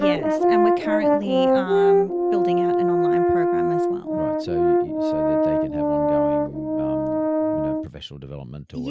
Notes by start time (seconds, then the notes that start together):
0.00 D4
0.21 D#4
0.39 F4
0.83 D#4
1.01 D4
1.25 C4
1.66 G4
2.09 F4
4.03 D#4
4.46 F4
4.86 D#4
5.68 D4
6.53 D#4